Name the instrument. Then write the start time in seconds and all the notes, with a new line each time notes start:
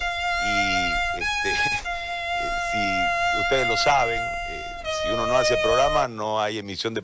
violin
0.00 F5
1.20 G#5
1.84 F5
4.83 D#5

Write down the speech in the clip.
y este, Eh, si ustedes lo saben, eh, si uno no hace programa no hay emisión de